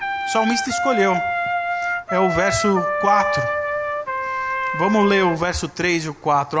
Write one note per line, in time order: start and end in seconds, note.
0.00 0.67 G5
0.69 2.04 F5
2.07 2.74 E5
2.74 4.06 D5
4.06 5.41 C5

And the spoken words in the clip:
O salmista escolheu. É o verso 4. Vamos ler o verso 3 e o 4.